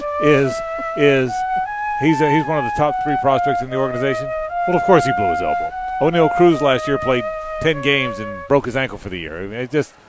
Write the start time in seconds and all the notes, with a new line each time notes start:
0.00 D5
0.42 E5
1.26 F#5
1.65 G#5
2.06 A5
2.43 G#5
2.85 F#5
3.23 F5
3.68 D#5
4.49 F5
5.69 F#5
6.11 F5
6.49 D#5
7.71 C#5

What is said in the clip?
is is he's a, he's one of the top three prospects in the organization. Well, of course he blew his elbow. Oneil Cruz last year played ten games and broke his ankle for the year. I mean, it just